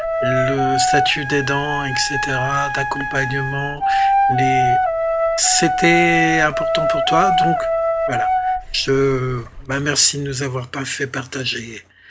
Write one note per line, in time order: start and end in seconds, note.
0.00 0.54 E5
0.55 1.08 F#5
1.08 3.78 G#5
3.79 4.33 G5
4.33 4.86 F#5
4.86 5.40 E5
5.41 6.49 F#5
6.51 7.03 E5
7.03 7.55 F#5
7.55 8.08 E5
8.08 8.62 F#5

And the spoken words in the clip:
le statut d'aidant, etc., d'accompagnement, les, c'était important pour toi. Donc, voilà. Je, bah, merci de nous avoir pas fait partager,